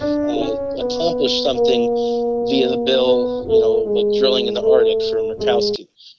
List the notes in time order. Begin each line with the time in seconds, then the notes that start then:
0.00 D4
0.40 C#4
0.77 B3
1.54 A#3
3.06 B3
3.48 A3
3.84 G#3
4.61 A3
5.39 G#3